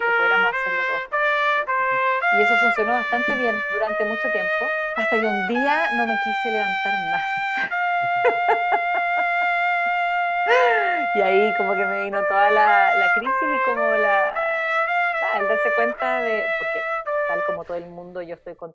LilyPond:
\new Staff \with { instrumentName = "trumpet" } { \time 4/4 \tempo 4 = 109 ais'4 c''4 d''4 c''4 | f''4 d''2 dis''4~ | dis''4 e''8 fis''8 gis''4 g''4~ | g''2 f''2~ |
f''1~ | f''2 d''4 f''4 | c''4 d''4 e''4 f''8 e''8 | d''4 e''2 d''4 | }